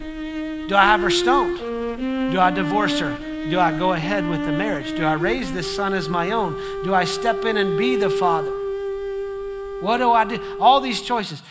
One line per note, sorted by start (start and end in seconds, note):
0.00 0.80 D#4
0.80 1.59 F4
1.59 1.98 A#3
1.98 2.38 C4
2.41 3.20 D4
3.20 4.00 D#4
4.01 4.79 D4
4.79 5.18 D#4
5.18 5.38 F4
5.40 5.59 C4
5.59 11.19 G4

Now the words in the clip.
Do I have her stoned? Do I divorce her? Do I go ahead with the marriage? Do I raise this son as my own? Do I step in and be the father? What do I do? All these choices.